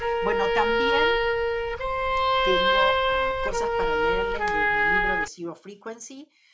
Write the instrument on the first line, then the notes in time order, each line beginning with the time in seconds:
oboe
0.00 A#4
1.79 C5
3.52 A#4
4.38 G#4